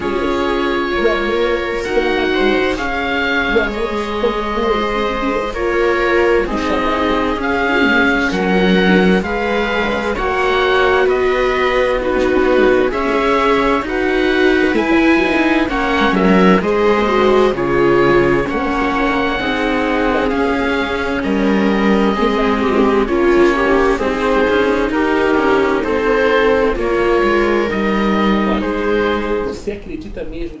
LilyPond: <<
  \new Staff \with { instrumentName = "oboe" } { \time 4/4 \tempo 4 = 65 cis''2 fis''4 f''4 | dis''2 cis''4 dis''4 | f''4 fis''4 f''4 fis''4 | dis''4 b'4 e''4 fis''4 |
gis''4 fis''8 e''8 dis''4 cis''4 | fis''2 f''4 dis''4~ | dis''4 cis''4 c''4 ais'4 | c''4 cis''4 dis''4 c''4 | }
  \new Staff \with { instrumentName = "viola" } { \time 4/4 gis'4 ais'4. c''8 cis''4~ | cis''4 c''4 ais'4 gis'4~ | gis'4 ais'4 b'4 cis''4 | b'4 fis'4 cis''4 b'4~ |
b'4 cis''8 ais'8 c''4 gis'4 | cis''4 gis'2 ais'4 | gis'8 g'8 f'8 g'8 gis'4 g'4 | a'4 ais'2 gis'4 | }
  \new Staff \with { instrumentName = "viola" } { \time 4/4 f'2 fis'4 gis'4~ | gis'2 f'4 dis'4 | cis'2 gis'4 fis'4~ | fis'4 dis'4 gis'4 fis'4 |
e'8 dis'8 cis'4 gis'8 fis'8 f'4 | cis'4 dis'4 cis'2 | c'4 cis'4 dis'2~ | dis'4 f'4 dis'2 | }
  \new Staff \with { instrumentName = "cello" } { \time 4/4 cis'4 ais4 dis'4 cis'4 | gis2 ais4 c'4 | cis'4 fis4 gis4 ais4 | b2 cis'4 dis'4 |
e'4 ais8 fis8 gis4 cis4 | ais4 c'4 cis'4 g4 | gis4 ais4 c'8 cis'8 dis'8 cis'8 | c'4 ais8 gis8 g4 gis4 | }
>>